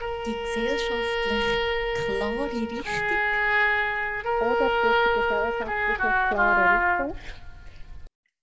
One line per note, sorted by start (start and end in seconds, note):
0.00 2.82 A#4
2.85 4.24 G#4
4.24 5.65 A#4
5.66 5.98 G#4
5.98 6.34 F#4
6.36 7.07 F4